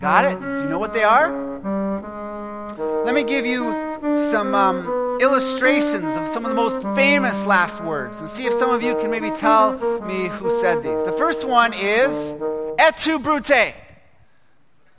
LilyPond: \new Staff \with { instrumentName = "bassoon" } { \time 4/4 \tempo 4 = 150 fis4 cis'4 gis4 cis4 | g4 gis2 dis4~ | dis4 dis'4 d'4 c'4 | b4 c'4 d'4 dis'4 |
c'4 g2 gis4~ | gis4 ais4 dis4 dis'8 d'8 | c'8 ais8 gis4 ais4 dis4~ | dis4 gis4 d4 dis4 | }